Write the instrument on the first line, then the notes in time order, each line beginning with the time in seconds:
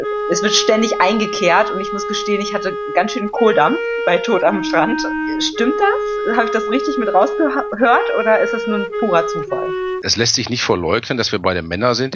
clarinet
0.00 G#4
3.33 A#4
4.45 D#4
5.52 G#4
7.79 A#4
8.89 G#4
9.46 F#4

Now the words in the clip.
es wird ständig eingekehrt und ich muss gestehen, ich hatte ganz schön Kohldampf bei Tod am Strand. Stimmt das? Habe ich das richtig mit rausgehört oder ist es nur ein purer Zufall? Es lässt sich nicht verleugnen, dass wir beide Männer sind.